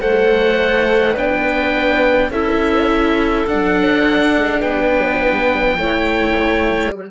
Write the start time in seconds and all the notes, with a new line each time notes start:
0.00 A3 A4 C5 F#5
1.13 B3 D4 B4 G5
2.30 C#4 E4 A4 E5
3.46 D4 F#5
4.60 B3 B4 G5
5.77 A3 E4 C#5